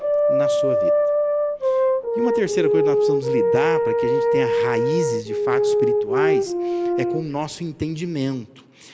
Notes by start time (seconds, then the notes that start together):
0.00 D5
1.61 C5
2.03 A#4
2.44 G#4
3.22 A#4
5.25 G#4
6.06 G4
6.45 F4